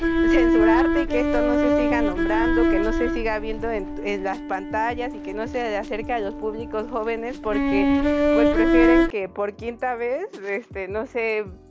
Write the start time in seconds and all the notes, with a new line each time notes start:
0.00 E4
1.08 D4
2.16 E4
3.23 D4
7.51 C#4
8.03 D4
8.55 E4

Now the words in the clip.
censurarte y que esto no se siga nombrando, que no se siga viendo en, en las pantallas y que no se acerque a los públicos jóvenes porque pues prefieren que por quinta vez este no sé